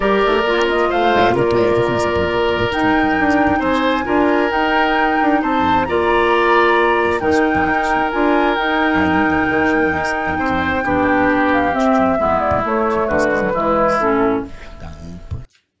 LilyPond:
<<
  \new Staff \with { instrumentName = "flute" } { \time 4/4 \tempo 4 = 133 d''4. dis''8 f''4 d''4~ | d''2 g''2 | gis''2 g''2 | a''4 ais''2. |
g''2 gis''4 g''4~ | g''1~ | g''4. f''8 e''4. d''8 | cis''4 b'2 a'4 | }
  \new Staff \with { instrumentName = "oboe" } { \time 4/4 ais'2 c''4 ais'4~ | ais'1 | c''4 ais'2. | c''4 d''2. |
ais'1~ | ais'2. c''4 | g'2. e'4~ | e'4 fis'4 e'2 | }
  \new Staff \with { instrumentName = "clarinet" } { \time 4/4 g'4 f'2.~ | f'2 dis'2~ | dis'4 f'4 dis'2~ | dis'4 f'2. |
dis'2 f'4 dis'4~ | dis'1 | d'2 c'4 b4 | a4. gis16 fis16 gis4 cis'4 | }
  \new Staff \with { instrumentName = "bassoon" } { \time 4/4 g8 a8 ais4 a4 ais4~ | ais2 dis'4 d'4 | c'4 d'4 dis'4. d'8 | c'4 ais2. |
dis4 dis'4 d'4 dis'4~ | dis'4 dis4 dis'4 c'4 | b2 c'4 gis4 | a4 d4 e4 a,4 | }
>>